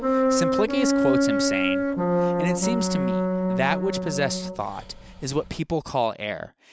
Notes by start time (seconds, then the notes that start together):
0.00 C4
0.67 C#4
1.96 F3
2.60 F#3